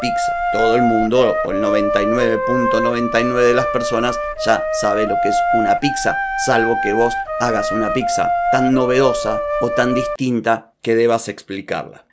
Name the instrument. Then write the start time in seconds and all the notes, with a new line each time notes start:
flute
0.00 F5
1.11 D#5
1.49 D5
2.18 C5
2.90 D5
4.35 D#5
5.06 F5
5.81 G5
7.26 D#5
7.99 F5
8.72 D5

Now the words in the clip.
pizza. Todo el mundo, o el 99.99 de las personas, ya sabe lo que es una pizza, salvo que vos hagas una pizza tan novedosa o tan distinta que debas explicarla.